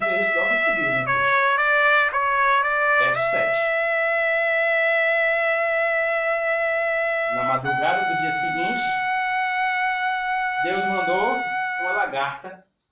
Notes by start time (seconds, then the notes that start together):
0.00 E5
1.06 C#5
1.57 D5
2.12 C#5
2.63 D5
3.15 E5
7.63 F#5